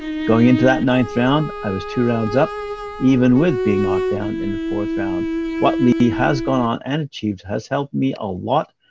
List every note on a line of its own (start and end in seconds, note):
0.00 0.83 D#4
0.88 3.35 G#4
3.35 4.18 F#4
4.20 6.68 E4